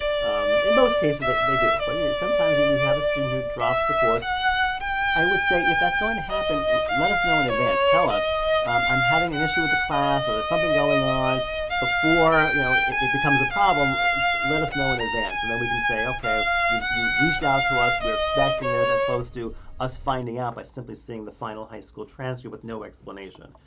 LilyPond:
\new Staff \with { instrumentName = "violin" } { \time 4/4 \tempo 4 = 100 d''2 e''4 d''4~ | d''2 e''4 fis''4 | g''2~ g''8 dis''4 f''8~ | f''8 cis''4 dis''4 f''4 fis''8~ |
fis''8 dis''2. f''8~ | f''8 g''4 gis''4 f''4.~ | f''8 fis''8 ais''8 gis''4. f''4 | fis''4 f''4 dis''4 cis''4 | }